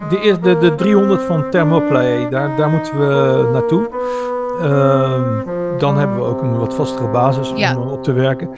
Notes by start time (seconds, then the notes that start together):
0.00 G#3
0.41 A#3
0.77 C4
1.54 D4
2.34 D#4
3.12 A#3
3.91 B3
4.69 C4
5.45 F3
5.84 G3
6.22 C3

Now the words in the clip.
De, de, de, de 300 van Thermoplay, daar, daar moeten we naartoe. Ehm, dan hebben we ook een wat vastere basis Ja. om eh, op te werken.